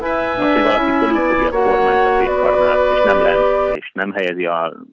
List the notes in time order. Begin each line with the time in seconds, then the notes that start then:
0.00 E4 B4 E5 G#5
0.37 D4
0.75 C#4 E4
1.13 B3 D5
1.51 A#3 F#4 C#5 F#5
2.24 B3 B4 D5
3.02 G4